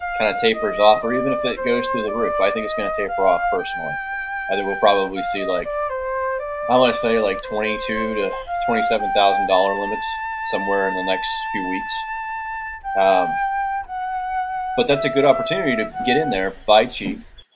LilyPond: \new Staff \with { instrumentName = "flute" } { \time 4/4 \tempo 4 = 117 f''4 dis''4 d''4 c''4 | d''4 dis''4 f''4 g''4~ | g''2 f''8 dis''8 d''8 c''8~ | c''8 d''2 c''4.~ |
c''8 f''4 g''4 a''4.~ | a''1~ | a''4 g''2 fis''4~ | fis''4 e''2 fis''4 | }